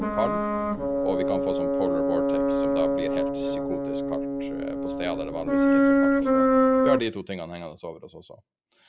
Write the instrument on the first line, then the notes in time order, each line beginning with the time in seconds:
bassoon
0.00 G#3
0.75 C#3
5.45 C#4
6.23 C4